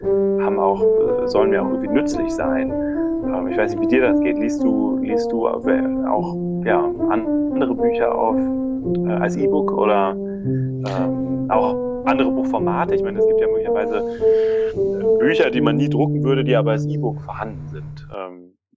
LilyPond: \new Staff \with { instrumentName = "tuba" } { \time 4/4 \tempo 4 = 112 g4. a8 b8 g8 c'8 d'8 | e'8 c'8 d'8 e'8 c'8 f'8 e'8 d'8~ | d'8 c'4 ais4 c'4 f8~ | f8 f'8 e'8 d'8 c'8 ais4 c'8~ |
c'8 f4 g2 c8~ | c8 c'4 b4 c'4 f8 | g8 a4 ais4 a4 g8 | a4 d2. | }